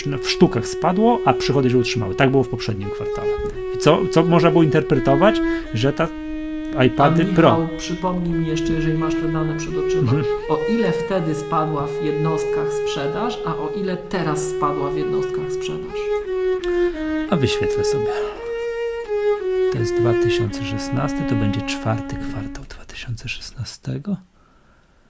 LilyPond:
\new Staff \with { instrumentName = "viola" } { \time 4/4 \tempo 4 = 85 fis'1 | gis'4 fis'2 e'4 | dis'2.~ dis'8. e'16~ | e'4.~ e'16 fis'8 gis'8 ais'4 gis'16~ |
gis'1 | fis'2~ fis'8 gis'8 fis'8 f'8 | dis'8 gis'4. ais'4 gis'8 fis'8 | f'4 cis'2. | }